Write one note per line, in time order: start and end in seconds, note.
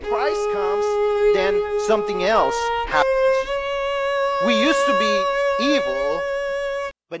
0.03 2.30 G#4
2.30 2.87 A#4
2.91 3.46 C5
3.46 6.91 C#5